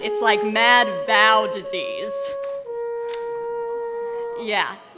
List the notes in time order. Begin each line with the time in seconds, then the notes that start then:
0.00 G#4
0.53 C#5
1.05 C5
1.61 C#5
2.65 A#4